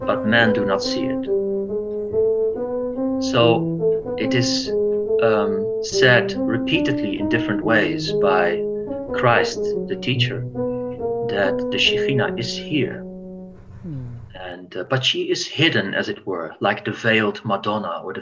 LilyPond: \new Staff \with { instrumentName = "tuba" } { \time 4/4 \tempo 4 = 142 c'4 b4 c'4 g4 | gis4 a4 b4 c'4 | e4 a8 b8 c'4 gis4 | a2 g4 c'4 |
d'4 dis'4 dis4 gis4~ | gis4 cis'8 b8 ais8 gis8 fis4 | b,4 b4 ais4 b4 | gis4 fis2. | }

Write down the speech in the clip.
But men do not see it. So it is um, said repeatedly in different ways by Christ, the teacher, that the Shekhinah is here. Mm. And, uh, but she is hidden, as it were, like the veiled Madonna or the